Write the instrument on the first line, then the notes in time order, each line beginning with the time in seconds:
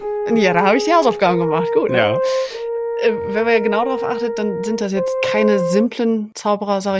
horn
0.00 G#4
1.25 A#4
1.87 C5
2.51 A#4
4.93 C5